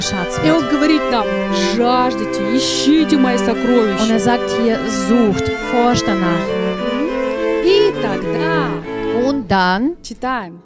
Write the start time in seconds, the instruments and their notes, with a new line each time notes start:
0.00 cello B3, viola G4, violin D5 G5
0.32 violin F5
0.58 cello C4, violin E5
0.88 violin C5
1.20 cello G3, violin D5
1.47 viola F4, violin B4
1.76 cello C3, viola E4, violin G4 C5
2.95 cello G3, viola B3, violin D5
3.49 viola C4, cello C4, violin E5
4.09 viola G3, cello B3, violin D5
4.68 viola C4, cello C4, violin E5
5.29 cello A3, violin A4 F5
5.61 viola D4, violin B4
5.88 viola E4, violin C5 E5
6.20 cello G3
6.45 cello F#3, viola A3, violin D5
6.77 cello G#3, viola B3, violin B4
7.04 cello A3, viola C4, violin C5
7.35 viola E4, violin A4
7.64 cello D3, viola F4, violin B4
7.94 viola B3, violin G#4 C5
8.08 violin D5
8.14 violin F#4
8.20 cello E3, viola E4, violin G#4 B4
8.52 viola D4
8.83 cello A2, viola C#4, violin E4 A4